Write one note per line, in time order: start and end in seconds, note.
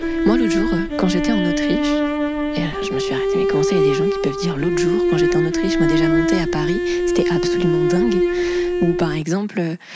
0.00 0.89 E4
0.89 2.72 D4
2.72 4.57 G4
4.59 5.52 F4
5.52 6.43 E4
6.43 9.20 F4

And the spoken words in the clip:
Moi, l'autre jour, quand j'étais en Autriche, et je me suis arrêtée, mais comment ça, il y a des gens qui peuvent dire l'autre jour, quand j'étais en Autriche, moi déjà monté à Paris, c'était absolument dingue. Ou par exemple,